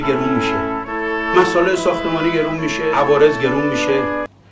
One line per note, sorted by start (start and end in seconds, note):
0.00 0.85 A2
0.00 0.85 C#4
0.00 0.86 E4
0.00 0.83 A4
0.83 1.71 A3
0.83 3.43 E4
0.83 1.70 A4
0.83 1.69 C#5
1.70 2.56 G#3
1.70 2.56 B4
1.70 2.56 E5
2.56 3.43 A3
2.56 3.86 A4
2.56 3.42 C#5
3.42 4.26 B3
3.42 4.26 D4
3.42 4.26 D5
3.86 4.26 G#4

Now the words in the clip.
گرون میشه. مسائل ساختمانی گرون میشه. عوارض گرون میشه.